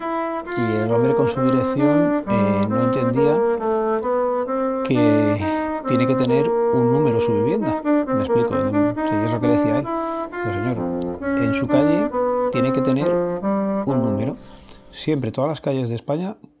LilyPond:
\new Staff \with { instrumentName = "bassoon" } { \time 4/4 \tempo 4 = 134 e'4 f'4 ais4 c'4 | d'4 g4 c'4 ais4 | a4 b4 c'4 d'4 | dis'4 c'4 ais2~ |
ais4 dis'8 d'8 c'8 ais8 c'8 d'8 | dis'4 d'4 e'4 f'4 | f,4 cis'4 d'4 b4 | c'4 f4 g4 c4 | }